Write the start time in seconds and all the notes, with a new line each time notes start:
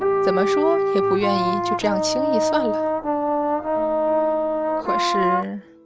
0.00 G4
1.21 F4
1.81 D#4
3.02 D4
3.63 D#4
4.85 F4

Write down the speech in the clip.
怎么说也不愿意就这样轻易算了。可是